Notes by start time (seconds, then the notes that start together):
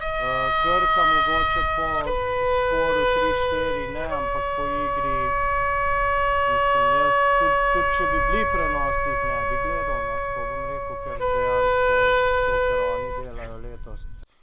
0.00 D#5
2.05 B4
4.09 C#5
11.19 B4